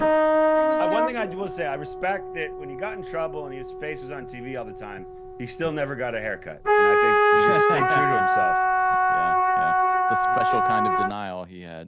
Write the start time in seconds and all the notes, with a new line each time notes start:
0.00 D#4
1.11 F#4
6.66 G#4
7.78 F#4